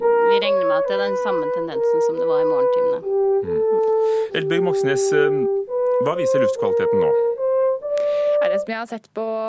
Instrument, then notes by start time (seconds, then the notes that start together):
horn
0.00 A#4
0.41 C#5
0.85 B4
1.71 A#4
2.14 B4
3.02 G4
3.43 A4
4.30 G4
5.67 B4
6.13 C5
6.55 A#4
7.37 C5
7.81 D5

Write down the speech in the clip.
vi, regner med at det er den samme tendensen som det var i morgentimene. Mm. mm. Elbjørg Moxnes, eh, hva viser luftkvaliteten nå? Det som jeg har sett på